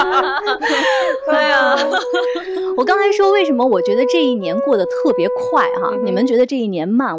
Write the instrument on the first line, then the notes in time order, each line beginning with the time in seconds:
horn
0.00 F#4
0.39 G#4
0.62 A#4
0.81 C5
1.19 C#5
2.00 B4
2.43 F#4
2.80 G#4
3.20 C#5
3.62 B4
4.39 C#5
4.79 B4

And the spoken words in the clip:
”对啊，我刚才说为什么我觉得这一年过得特别快哈？你们觉得这一年慢？